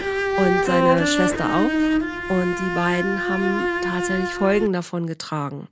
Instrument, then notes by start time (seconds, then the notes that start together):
cello
0.00 G4
0.66 C4
0.98 D4
1.35 D#4
2.00 F4